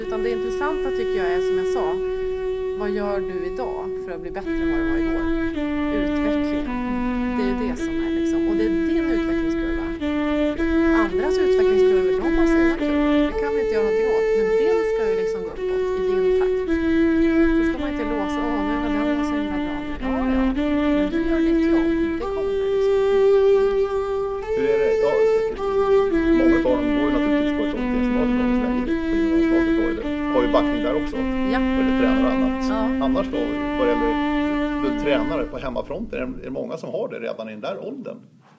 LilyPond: \new Staff \with { instrumentName = "viola" } { \time 4/4 \tempo 4 = 54 fis'1 | e'4 d'4 b4 e'4~ | e'4 d'8 e'8 fis'4 e'8 d'8 | a'2 fis'4 e'4 |
d'2 c'8 d'8 e'4 | g'2 a'4 g'8 e'8 | d'4 b4 e'4 d'4 | c'2 d'2 | }